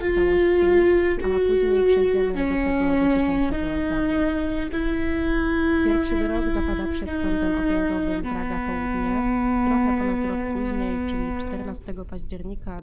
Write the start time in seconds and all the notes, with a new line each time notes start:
0.00 F4
1.20 F#4
2.34 C#4
3.51 D#4
4.72 E4
7.05 D#4
8.22 B3